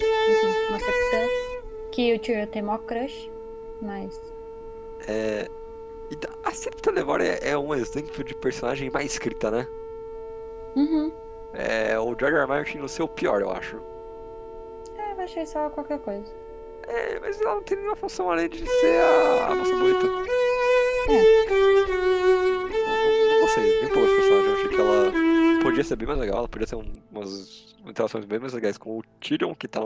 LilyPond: \new Staff \with { instrumentName = "violin" } { \time 4/4 \tempo 4 = 74 a'4 b'4 a'2~ | a'1~ | a'1~ | a'1~ |
a'1~ | a'2. b'4 | fis'4 b'4 a'8 g'8 fis'4 | a'4. g'4 fis'8 e'4 | }